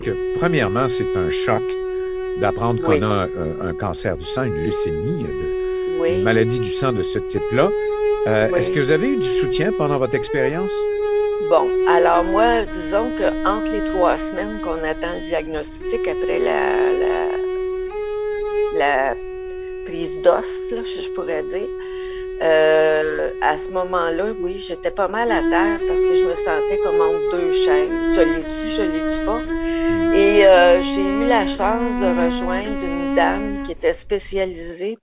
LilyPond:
\new Staff \with { instrumentName = "viola" } { \time 4/4 \tempo 4 = 57 fis'1 | gis'4 fis'2 gis'4 | fis'4. gis'16 a'16 gis'4 fis'8 e'8 | dis'2. fis'4~ |
fis'4 gis'4 fis'2~ | fis'1 | e'8 fis'8 gis'4 fis'8 e'8 dis'4 | e'4 cis'4 b4 cis'4 | }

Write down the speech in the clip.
que, premièrement, c'est un choc d'apprendre qu'on a un, cancer du sang, une leucémie, de, une maladie du sang de ce type-là. Euh, est-ce que vous avez eu du soutien pendant votre expérience? Bon, alors moi, disons qu'entre les trois semaines qu'on attend le diagnostic après la, la, prise d'os, je pourrais dire, euh, à ce moment-là, oui, j'étais pas mal à terre parce que je me sentais comme entre deux chaises. Je l'ai-tu, je l'ai-tu pas? Hmm. Et euh, j'ai eu la chance de rejoindre une dame qui était spécialisée